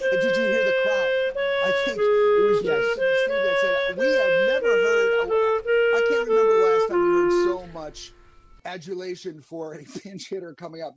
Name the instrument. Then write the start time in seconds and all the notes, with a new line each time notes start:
clarinet
0.00 C5
1.34 C#5
1.95 G#4
2.63 A#4
2.97 C5
3.28 C#5
3.97 C5
4.61 A#4
5.27 A4
5.64 A#4
6.26 A4
6.90 F4